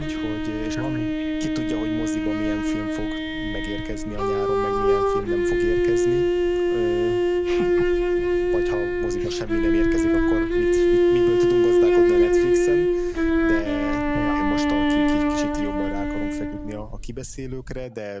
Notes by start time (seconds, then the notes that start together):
0.00 D#4
4.18 G4
5.26 F4
9.48 E4
10.50 F4
13.16 E4
13.64 D4